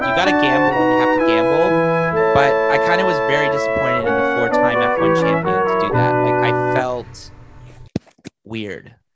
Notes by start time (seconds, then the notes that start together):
0.00 C#4 E4 E5 G5
0.23 D4 F#4 D5 A5
0.49 C5
0.72 D#4 B4 A#5
1.19 E4 G#5
1.66 E3
2.11 A3 C#5 A5
3.55 E5
4.02 A#3 C#4 F#5
4.49 B3 D4 D5
4.72 F#4 B4
4.96 E3 G4 C#5
5.19 C#4 D5
5.31 E5
5.42 F#3 F#4 A#4 C#5
5.65 E4
5.92 B2 D4 F#4 B4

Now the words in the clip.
You got to gamble when you have to gamble, but I kind of was very disappointed in the four-time F1 champion to do that. Like, I felt weird.